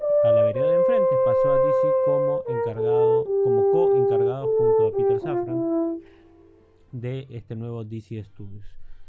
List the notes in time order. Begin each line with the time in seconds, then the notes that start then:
0.00 D5
0.54 C5
2.45 A#4
2.76 A4
3.25 G4
4.41 A4
4.92 G4
5.22 F4
5.46 E4